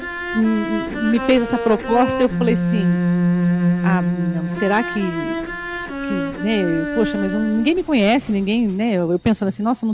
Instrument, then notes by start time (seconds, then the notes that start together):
cello
0.00 F4
0.43 E4
0.93 D4
1.15 C4
1.33 A#3
1.82 C4
2.30 F3
4.55 F4
4.99 E4
5.45 F4
5.88 C#4
6.36 D4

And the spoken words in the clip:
me fez essa proposta, eu falei assim: ah, será que que, né, poxa, mas ninguém me conhece, ninguém, né, eu, eu, pensando assim, nossa, não